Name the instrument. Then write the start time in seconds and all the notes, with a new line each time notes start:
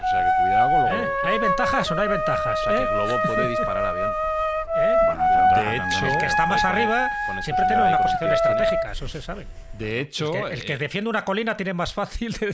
flute
0.00 F#5
0.90 C#5
1.84 D#5
4.66 E5
5.15 F#5
5.63 G#5
7.47 F#5
8.18 E5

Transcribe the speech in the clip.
O sea que cuidado con los ¿Eh? globos. ¿eh? ¿Hay ventajas o no hay O ventajas? sea, que eh? globo puede disparar avión. ¿eh? Bueno, De tanto- hecho- el que está más arriba siempre tiene una posición estratégica, eso se sabe. De hecho, el que, el que eh, defiende una colina tiene más fácil de, de